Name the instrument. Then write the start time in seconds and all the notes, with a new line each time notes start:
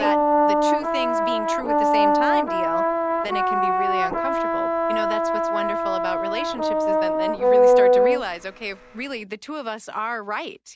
trombone
0.00 D4
0.82 E4
1.65 D4
2.46 E4
3.29 F#4
4.13 E4
6.57 D#4
7.37 B3